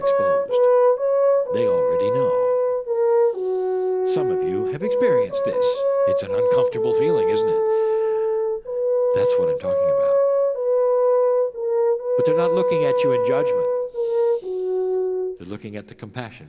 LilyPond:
\new Staff \with { instrumentName = "horn" } { \time 4/4 \tempo 4 = 125 cis''4 b'4 cis''4 b'4~ | b'2 ais'4 fis'4~ | fis'2 b'4 cis''8 b'8 | cis''4 b'4 a'2~ |
a'2 b'2 | cis''2 b'2 | ais'4 b'2.~ | b'4 ais'4 fis'2 | }